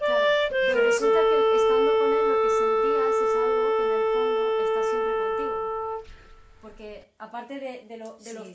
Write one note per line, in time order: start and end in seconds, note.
0.00 0.50 D5
0.51 0.74 C5
0.74 0.99 A#4
0.99 6.04 A4